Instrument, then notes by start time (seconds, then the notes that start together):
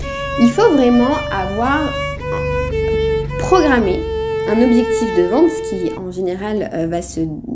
violin
0.02 C#5
0.55 D5
1.63 C#5
2.20 B4
2.70 A4
3.29 B4
3.81 A4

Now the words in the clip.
Il faut vraiment avoir programmé un objectif de vente, ce qui en général euh, va se,